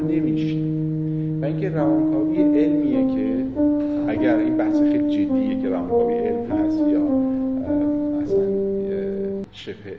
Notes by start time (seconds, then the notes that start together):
0.00 D#3
1.76 D#4
2.35 D4
2.91 C4
3.55 D4
4.16 D#4
4.72 D4
5.28 C4
5.88 A#3
6.49 D#4
6.78 D4
7.06 C4
7.66 D4
8.28 G3